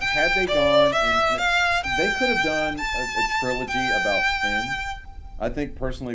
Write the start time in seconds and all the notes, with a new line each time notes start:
0.00 G5
0.48 D5
0.92 E5
1.38 F5
1.83 G5
2.77 A5
3.67 G5